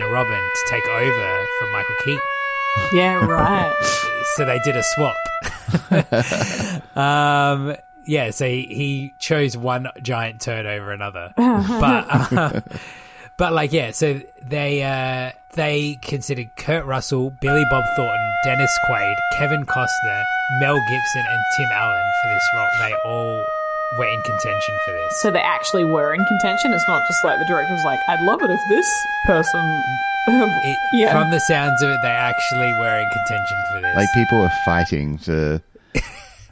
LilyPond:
\new Staff \with { instrumentName = "trumpet" } { \time 4/4 \tempo 4 = 55 b'2 cis''4 d''4 | e''4 fis''2.~ | fis''1~ | fis''1 |
f''2 fis''4 gis''8 fis''8 | f''4 dis''2. | f''4 g''4 gis''4 g''4~ | g''4 f''2 g''4 | }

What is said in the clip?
and Robin to take over from Michael Keaton, Yeah, right. so they did a swap. um, yeah, so he, he chose one giant turd over another, but uh, but like yeah, so they uh, they considered Kurt Russell, Billy Bob Thornton, Dennis Quaid, Kevin Costner, Mel Gibson, and Tim Allen for this role. They all were in contention for this. so they actually were in contention. It's not just like the director was like, "I'd love it if this person." It, Yeah. From the sounds of it, they actually were in contention for this. like people were fighting to